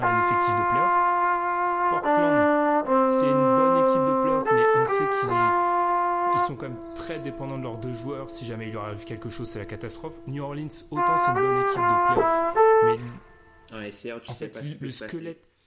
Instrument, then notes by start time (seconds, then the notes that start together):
trombone
0.02 F4
2.03 D4
2.85 C4
4.45 A4
4.88 G4
5.29 F4
6.50 E4
10.95 F4
11.35 G4
11.76 F4
12.18 E4
12.55 A4